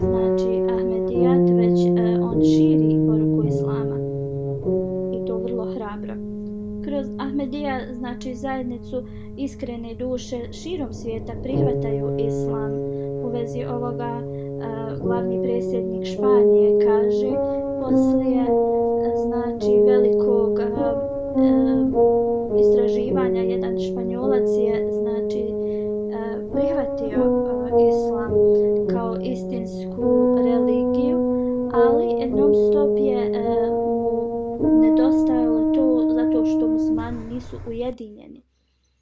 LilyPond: \new Staff \with { instrumentName = "tuba" } { \time 4/4 \tempo 4 = 52 fis4 f4 dis4 cis4 | fis4 gis2.~ | gis2 cis2~ | cis4 fis4 gis4 cis'8 c'8 |
ais4 gis4 cis'8 c'8 ais8 gis8 | fis4 gis2 cis'8 b8 | ais8 gis8 fis4 b4. ais8 | gis4 ais4 dis'2 | }